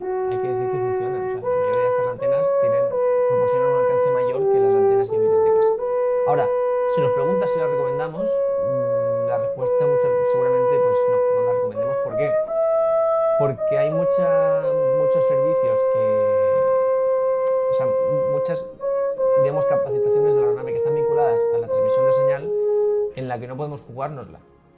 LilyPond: \new Staff \with { instrumentName = "horn" } { \time 4/4 \tempo 4 = 83 fis'2 b'4 cis''4 | b'2 g'4 a'4 | b'2.~ b'16 cis''8.~ | cis''4~ cis''16 b'2~ b'8.~ |
b'16 cis''8 dis''8 e''4. dis''8 cis''8.~ | cis''16 c''2.~ c''8.~ | c''2 cis''8 c''8 cis''8 gis'8~ | gis'8 ais'4. c''4 gis'4 | }